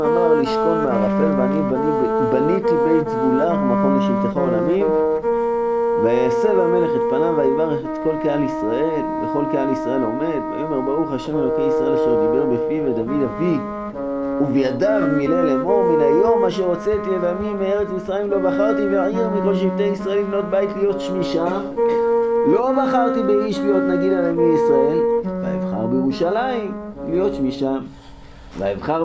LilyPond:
\new Staff \with { instrumentName = "bassoon" } { \time 4/4 \tempo 4 = 69 ais8 a8 g4 a4 ais8 a8 | g4 f8 dis8 ais2~ | ais4 dis'2.~ | dis'4 dis2 gis4 |
cis4 cis'8 c'8 ais4 gis4~ | gis4 cis'4 fis4 gis4 | cis4 ais4 c'4 cis'4 | ais4 fis4 gis4 cis4 | }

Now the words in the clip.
אמר לשכון מערפל ואני בני, בניתי בית זבולך ומכון לשבטך עולמים ויסב המלך את פניו ויברך את כל קהל ישראל וכל קהל ישראל עומד ויאמר ברוך השם אלוקי ישראל אשר דיבר בפיו ודוד אבי ובידיו מילא לאמור מן היום אשר הוצאתי את עמי מארץ מצרים לא בחרתי ועיר מכל שבטי ישראל לבנות בית להיות שמי שם לא בחרתי באיש להיות נגיד על עמי ישראל, ואבחר בירושלים להיות שמשם. ואבחר